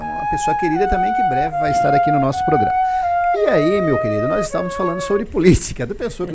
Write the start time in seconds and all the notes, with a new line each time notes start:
0.00 G#5
0.73 F#5
1.50 F5
2.30 F#5
3.02 F5
3.35 D#5
4.50 C#5